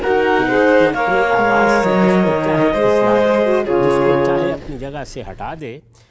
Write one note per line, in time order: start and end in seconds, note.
0.00 0.45 F#4
0.00 0.47 A#4
0.00 0.93 F#5
0.06 0.94 D#4
0.47 0.92 G#4
0.47 0.92 C5
0.93 1.37 A#3
0.93 2.76 A#4
0.93 2.73 C#5
0.93 1.83 F5
1.37 1.83 G#3
1.83 2.27 F#3
1.83 3.65 D#5
2.27 2.73 D#3
2.73 3.65 G#3
2.73 3.43 G#4
2.73 3.64 C5
3.43 3.64 F#4
3.64 4.59 C#3
3.64 4.55 F4
3.64 4.55 G#4
3.64 4.57 C#5